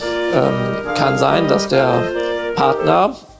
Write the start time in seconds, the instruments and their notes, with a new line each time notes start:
0.00 bassoon A#3, viola F4, clarinet A#4 D5
0.41 bassoon G3, viola G4, clarinet D#5
0.83 bassoon D3, viola G#4, clarinet F5
1.27 bassoon G3, viola G4, clarinet D#5
1.70 bassoon A3, viola F4, clarinet C5 F5
1.90 clarinet D#5
2.13 bassoon A#3, clarinet D5
2.34 clarinet A#4
2.53 bassoon D#3, viola G4, clarinet A#4
2.76 clarinet A4 C5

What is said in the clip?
ähm, kann sein, dass der Partner